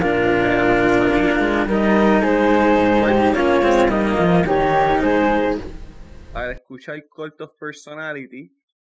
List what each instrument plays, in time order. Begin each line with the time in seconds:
0.00 cello A#2 D4, flute F4, clarinet A#4
1.14 cello A#3
1.39 cello G#3
1.66 cello G3 D#4, flute A#4, clarinet D#5
2.22 cello G#3, flute G#4, clarinet C5
2.79 cello G#2
3.05 flute G4
3.33 cello A#3 C#4, flute F4, clarinet C#5
3.62 cello G#3 C4
3.87 cello G3 A#3, flute D#4, clarinet D#5
4.17 cello F3, flute F4
4.45 cello D#3 D#4, flute G4, clarinet C#5
5.00 cello G#3, flute G#4, clarinet C5